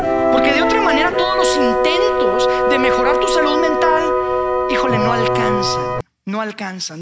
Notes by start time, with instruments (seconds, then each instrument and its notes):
0.00 double bass C4, horn E4, saxophone G4, flute E5
0.56 saxophone A4
1.10 double bass B3, horn F#4, saxophone B4, flute D#5
4.90 double bass B2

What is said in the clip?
Porque de otra manera todos los intentos de mejorar tu salud mental, híjole, no alcanzan, no alcanzan.